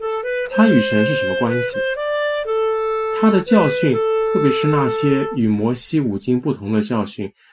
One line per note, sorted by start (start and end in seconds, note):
0.00 0.23 A4
0.23 0.48 B4
0.50 1.47 C5
1.47 1.71 B4
1.72 1.96 C5
1.96 2.45 D5
2.45 3.43 A4
3.46 3.92 B4
3.92 5.39 A4